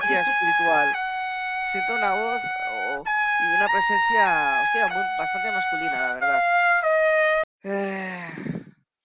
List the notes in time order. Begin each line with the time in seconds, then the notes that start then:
0.00 G#5
0.94 F#5
3.05 G#5
3.66 A#5
4.26 G#5
4.89 F#5
6.20 F5
6.82 D#5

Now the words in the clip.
guía espiritual. Siento una voz y una presencia, hostia, muy, bastante masculina, la verdad. Eh,